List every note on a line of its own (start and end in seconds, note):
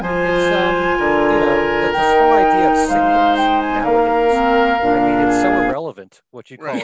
0.00 0.96 F3
0.00 1.95 F4
0.00 0.98 C5
0.00 1.90 G#5
0.98 1.94 D3
0.98 2.87 A#4
1.91 2.89 D#3
1.91 4.29 D#4
1.91 2.87 G5
2.87 3.84 G#3
2.87 3.82 C5
2.87 3.36 F5
3.36 3.60 G5
3.60 3.84 G#5
3.83 4.80 A#3
3.83 5.26 A#4
3.83 5.73 F5
4.29 4.77 C4
4.81 5.73 A#2
4.81 5.73 D4
5.26 5.73 G#4